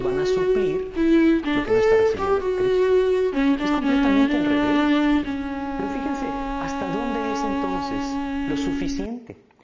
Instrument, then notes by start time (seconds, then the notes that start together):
viola
0.00 F#4
0.96 E4
1.44 D4
1.66 A4
2.18 G4
2.40 F#4
3.32 C#4
3.59 D4
3.82 C#4
4.28 D4
5.24 C#4